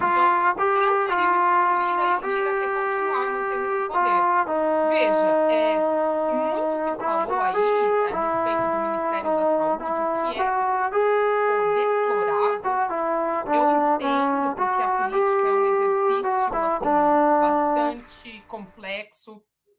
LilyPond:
\new Staff \with { instrumentName = "trombone" } { \time 4/4 \tempo 4 = 107 f'4 g'4 f'2 | g'2. f'4 | dis'1~ | dis'8 e'8 fis'8 gis'4 e'4.~ |
e'8 dis'4 e'4 fis'4 gis'8~ | gis'2~ gis'8 fis'8 e'4 | d'4 cis'4 fis'4 g'4~ | g'4 fis'8 e'8 d'2 | }